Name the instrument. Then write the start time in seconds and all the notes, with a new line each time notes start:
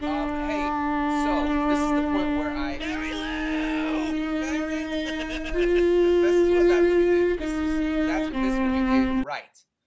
viola
0.00 D4
2.79 D#4
5.53 F4
7.39 D#4
8.32 C4